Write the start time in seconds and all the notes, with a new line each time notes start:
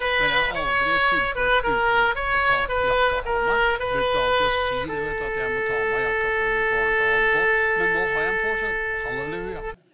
0.00 B4
0.54 C#5
1.35 B4
1.63 A#4
2.15 C#5
2.68 B4
3.25 A#4
3.79 B4
4.87 A4